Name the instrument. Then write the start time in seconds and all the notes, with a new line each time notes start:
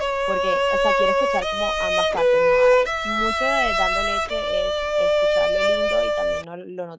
violin
0.00 C#5
1.42 D#5
2.16 B4
2.85 E5
4.29 D5